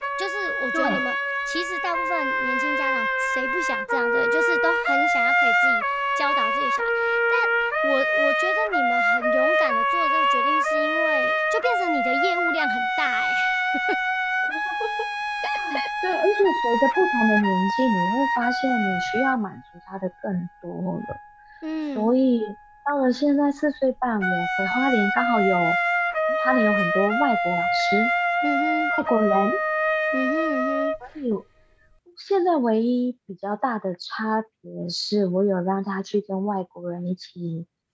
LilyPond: \new Staff \with { instrumentName = "trumpet" } { \time 4/4 \tempo 4 = 62 cis''2 c''2 | ais'4 f''4 cis''4 ais'4 | dis''4 f''8 dis''8 cis''4 dis''4 | f''4 fis''2 gis''4~ |
gis''4 ais''8 gis''8 ais''4 fis''4 | gis''1~ | gis''4 fis''4 f''4 dis''4 | f''2 dis''2 | }